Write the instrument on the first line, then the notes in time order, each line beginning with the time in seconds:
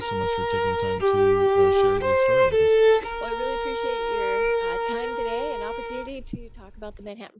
violin
0.00 A#4
1.00 G4
2.01 C5
2.51 A4
3.03 A#4